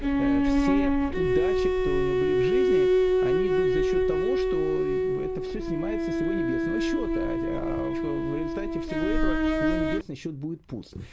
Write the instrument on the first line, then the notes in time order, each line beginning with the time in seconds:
viola
0.00 C#4
1.13 F#4
5.58 E4
8.87 D#4